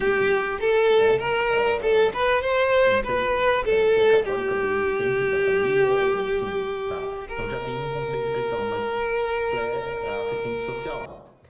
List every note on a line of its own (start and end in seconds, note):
0.00 0.59 G4
0.60 1.18 A4
1.18 1.79 A#4
1.82 2.12 A4
2.13 2.42 B4
2.42 3.02 C5
3.03 3.64 B4
3.65 4.24 A4
4.24 7.27 G4
7.28 11.06 A#4